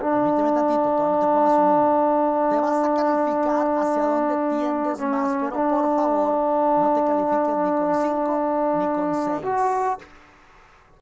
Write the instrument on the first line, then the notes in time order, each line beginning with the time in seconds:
trombone
0.00 D4
4.98 C#4
5.53 D4
9.42 F#4